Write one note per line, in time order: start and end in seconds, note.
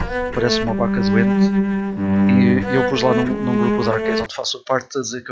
0.00 0.32 B3
0.34 0.66 A3
0.66 1.96 G3
1.97 2.62 G2
2.62 2.93 B3
2.93 3.26 A3
3.28 3.92 G#3
3.92 4.24 A3